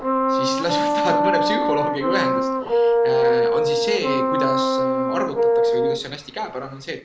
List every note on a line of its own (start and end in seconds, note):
0.00 0.66 C4
0.66 1.99 D4
1.99 2.65 C4
2.68 4.01 A#3
4.01 5.33 C4
5.33 6.00 A#3